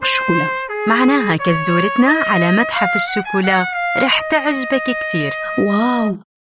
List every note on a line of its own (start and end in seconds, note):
0.01 0.68 C5
0.68 1.37 G#4
1.38 2.05 C#5
2.05 2.73 D#5
2.73 3.07 F5
3.07 3.24 F#5
3.24 3.42 G#5
3.43 3.74 F#5
3.74 4.08 F5
4.09 6.14 D#5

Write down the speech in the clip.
الشوكولا معناها كزدورتنا على متحف الشوكولا. رح تعجبك كتير. واو!